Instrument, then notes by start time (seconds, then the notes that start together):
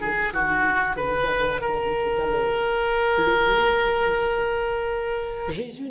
oboe
0.00 G#4
0.33 F#4
0.96 B4
1.61 A#4